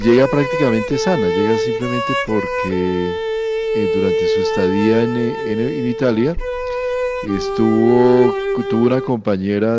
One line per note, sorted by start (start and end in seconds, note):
0.01 0.89 B4
0.89 1.80 A4
1.81 2.26 C#5
2.27 2.70 B4
2.70 6.33 A4
6.39 7.26 B4
7.26 9.08 G4